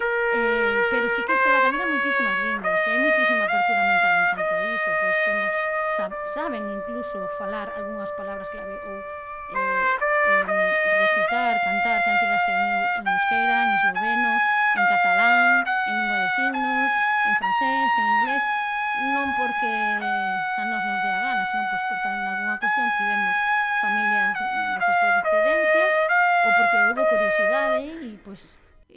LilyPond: \new Staff \with { instrumentName = "trumpet" } { \time 4/4 \tempo 4 = 69 ais'4. c''8 cis''4 dis''4 | f''4 dis''2 d''4~ | d''2. c''8 d''8 | dis''4 f''2 g''4 |
gis''4 f''4 fis''4 gis''4 | ais''4 gis''2 fis''4~ | fis''2 gis''2 | fis''8 f''8 dis''4 f''4 dis''4 | }